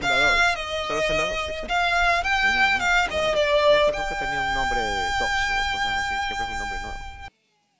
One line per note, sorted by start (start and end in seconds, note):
0.02 0.55 F5
0.55 1.67 D#5
1.68 2.23 F5
2.23 2.79 G5
2.79 3.07 F5
3.10 3.35 D#5
3.35 3.91 D5
3.93 7.28 G5